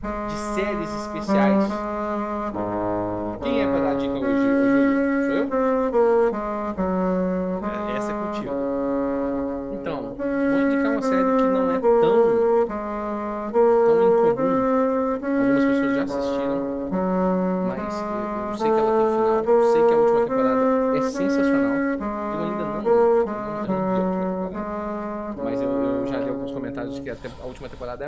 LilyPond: \new Staff \with { instrumentName = "bassoon" } { \time 4/4 \tempo 4 = 71 gis4. g8 gis4 gis,4 | cis4 cis'4. c'8 ais8 gis8 | fis4 gis4 cis2 | cis'4 c'4 ais4 gis4 |
ais4 c'4 cis'4 cis4 | fis4 gis4 a4 ais4 | c'4 cis'4 gis4 ais8 gis8 | fis4 gis4 cis2 | }